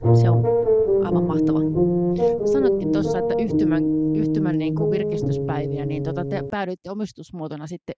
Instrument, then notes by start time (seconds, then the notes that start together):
tuba
0.03 A#2
0.43 A#3
0.64 A3
0.86 G3
1.10 F3
1.30 D#3
1.75 F3
2.18 A#3
2.38 G#3
2.59 G3
2.81 D#3
3.04 A#3
3.49 D#3
4.77 G#3
5.22 C#3